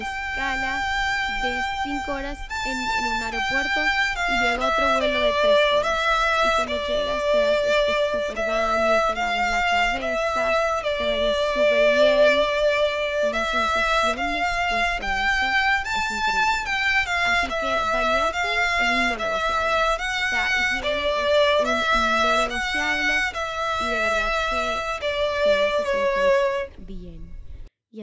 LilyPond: \new Staff \with { instrumentName = "violin" } { \time 4/4 \tempo 4 = 72 g''2. a''4 | g''4 f''8 e''8 d''4 e''4 | d''2 e''4 f''4 | e''4 d''2. |
e''4 f''4 g''4 a''4 | g''8 f''8 e''4 f''4 e''4 | fis''4 d''4 e''4 fis''4 | e''2 d''4 cis''4 | }